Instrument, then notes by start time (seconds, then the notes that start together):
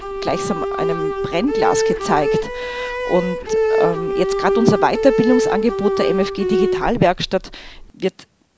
viola
0.00 G4
1.48 A4
1.99 G4
2.21 A4
2.43 B4
3.46 A4
3.93 G4
4.92 A4
5.68 G4
6.38 F#4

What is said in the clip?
gleichsam einem Brennglas gezeigt. Und ähm, jetzt gerade unser Weiterbildungsangebot der MFG Digitalwerkstatt wird